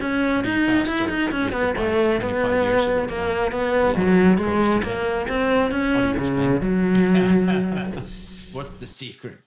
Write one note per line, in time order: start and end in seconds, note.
0.00 0.44 C#4
0.44 0.87 D#4
0.87 1.08 E4
1.08 1.30 D#4
1.31 1.52 C#4
1.52 1.74 B3
1.77 2.21 A3
2.21 3.08 B3
3.08 3.51 A#3
3.51 3.95 B3
3.95 4.37 F#3
4.37 4.81 G#3
4.82 5.27 A#3
5.28 5.71 C4
5.71 6.15 C#4
6.17 6.60 C#3
6.60 7.93 F#3